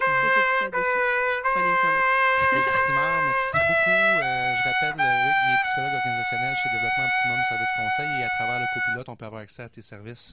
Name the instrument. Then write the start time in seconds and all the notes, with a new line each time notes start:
trumpet
0.00 C5
0.73 B4
1.43 C5
3.53 E5
4.22 F#5
4.98 G5
5.63 F#5